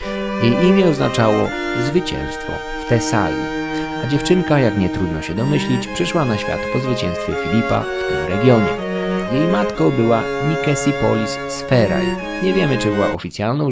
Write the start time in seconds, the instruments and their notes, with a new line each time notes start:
0.00 cello G3, viola G4, violin B4 D5
0.96 cello C4, violin C5 D#5
1.44 cello D4, violin A#4 F5
1.50 viola F4
1.94 cello D#4, viola D#4, violin G5
3.41 cello D#3
4.40 cello D#4
5.35 cello G3, violin A#5
5.84 cello G#3, violin C5 G#5
6.83 viola G#4, violin D#5
7.30 cello C#4, violin C#5 F5
7.79 cello A#3, viola F#4, violin F#5
8.29 cello G#3, viola G#4, violin F5
8.77 cello F#3, viola A#4, violin D#5
9.25 cello G#3, viola G#4, violin C5
9.74 cello C#3, violin C#5 F5
11.70 cello F#3, viola F#4, violin A#5
11.93 viola F4
12.17 cello G#3, viola D#4, violin G#5
12.45 viola C#4
12.67 viola D#4, violin C5
12.91 violin F#5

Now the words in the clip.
Jej imię oznaczało zwycięstwo w Tesalii a dziewczynka, jak nie trudno się domyślić, przyszła na świat po zwycięstwie Filipa w tym regionie. Jej matką była Nikesipolis Sferaj. Nie wiemy, czy była oficjalną